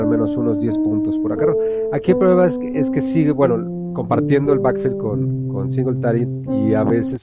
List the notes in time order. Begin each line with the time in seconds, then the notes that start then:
0.00 D4
0.67 D#4
1.35 A3
2.07 B3
2.73 C4
3.41 F3
4.09 D3
4.44 G3
5.10 C3
6.46 C4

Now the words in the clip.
al menos unos 10 puntos por acá. Aquí el problema es que, es que sigue, bueno, compartiendo el backfield con, con Singletary y a veces